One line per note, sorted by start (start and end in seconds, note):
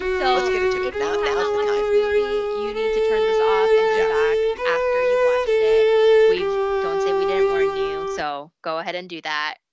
0.00 0.91 F#4
0.92 2.74 G#4
2.74 4.55 A4
4.57 5.45 B4
5.45 6.36 A4
6.38 8.20 G4